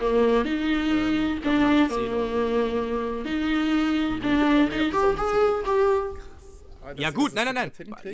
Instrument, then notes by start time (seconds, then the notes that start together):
viola
0.00 A#3
0.44 D#4
1.43 D4
1.89 A#3
3.25 D#4
4.22 D4
4.71 D#4
4.92 G4
5.17 G#4
5.65 G4